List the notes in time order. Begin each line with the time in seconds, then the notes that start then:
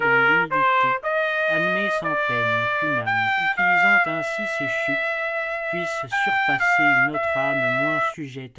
0.00 A#4
0.50 C5
1.03 D#5
2.03 D5
3.05 G5
3.56 F5
4.05 E5
6.10 G5
6.59 F5
7.13 E5